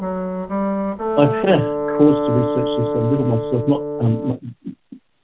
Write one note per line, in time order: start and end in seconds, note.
0.00 0.48 F#3
0.48 0.95 G3
0.97 1.45 A3
1.46 4.32 D3